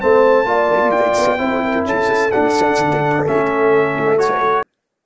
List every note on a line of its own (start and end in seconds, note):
0.00 0.44 A3
0.00 0.45 C4
0.00 0.47 C5
0.00 0.90 A5
0.44 1.14 A#3
0.44 1.37 F4
0.44 1.40 D5
0.90 1.83 G5
1.17 1.38 B3
1.37 1.84 C4
1.37 2.30 E4
1.37 1.63 C5
1.64 1.86 A#4
1.84 2.31 C#4
1.84 4.63 A4
1.84 2.31 A5
2.31 2.77 D4
2.31 3.25 D4
2.31 3.24 F#5
2.77 3.24 D3
3.25 4.63 A3
3.25 4.17 C#4
3.25 4.18 E5
4.17 4.63 F#4
4.17 4.63 C#5